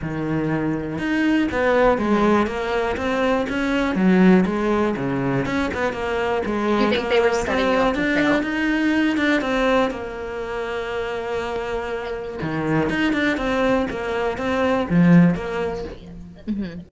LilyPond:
\new Staff \with { instrumentName = "cello" } { \time 4/4 \tempo 4 = 121 dis2 dis'4 b4 | gis4 ais4 c'4 cis'4 | fis4 gis4 cis4 cis'8 b8 | ais4 gis4 ais4 c'4 |
d'4 dis'4. d'8 c'4 | ais1~ | ais4 dis4 dis'8 d'8 c'4 | ais4 c'4 f4 ais4 | }